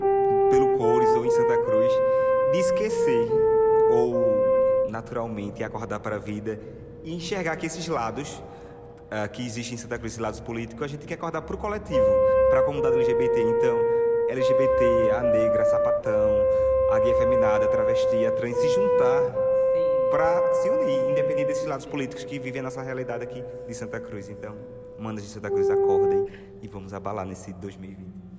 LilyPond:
\new Staff \with { instrumentName = "horn" } { \time 4/4 \tempo 4 = 73 g'4 a'8 ais'8 c''4. ais'8 | a'4 c''4 ais'2~ | ais'1~ | ais'2~ ais'8 c''4 ais'8~ |
ais'4. c''4 d''4 c''8~ | c''2~ c''8 b'4 c''8~ | c''2~ c''8 b'4.~ | b'2. g'4 | }